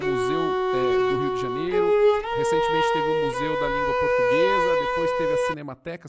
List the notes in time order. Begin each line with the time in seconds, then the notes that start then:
0.01 F#4
1.71 G#4
2.23 A#4
3.33 B4